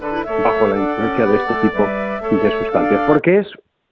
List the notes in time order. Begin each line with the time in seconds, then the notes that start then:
0.00 D3 A4 B4
0.12 E4
0.23 A3 A4 C#5 E5
0.73 D4 D5 F#5
0.97 C#4
1.23 B3 G4
1.45 A3 A4
1.72 G3 B4 E5
2.20 A3 A4 C#5
2.69 D4 D5 F5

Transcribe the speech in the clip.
bajo la influencia de este tipo de sustancias, porque es